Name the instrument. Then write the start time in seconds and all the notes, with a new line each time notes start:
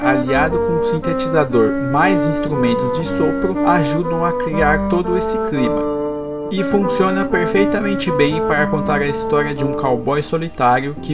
bassoon
0.00 D4
0.25 C4
0.49 A#3
1.01 C4
1.49 C#4
2.00 D4
2.51 B3
3.03 C#4
3.53 D4
4.01 B3
4.50 G3
5.02 A3
5.52 D3
6.55 C#4
6.80 B3
7.04 C#4
7.29 A3
7.53 D4
7.79 C#4
8.06 B3
8.29 A3
8.55 G3
9.05 A3
9.54 D3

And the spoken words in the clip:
aliado com o sintetizador mais instrumentos de sopro ajudam a criar todo esse clima. E funciona perfeitamente bem para contar a história de um cowboy solitário que